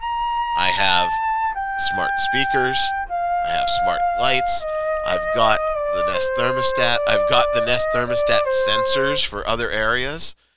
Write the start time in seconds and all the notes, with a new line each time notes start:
0.00 A#5
0.76 A5
1.54 G5
3.08 F5
4.59 D#5
5.74 D5
6.13 C5
6.91 D5
7.65 D#5
8.06 D5
8.45 C5